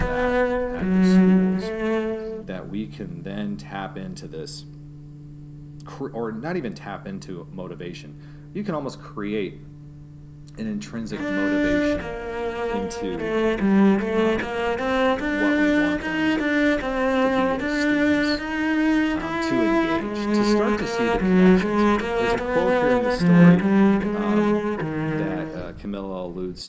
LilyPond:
\new Staff \with { instrumentName = "cello" } { \time 4/4 \tempo 4 = 75 b4 fis4 a4 d4~ | d1~ | d1~ | d2 d'4 ais4~ |
ais8 a8 g8 a8 ais8 c'8 d'4 | dis'8 d'8 c'4 d'4 dis'4 | e'4 gis4 ais8 fis8 gis8 ais8 | b4 f8 g8 gis4 dis4 | }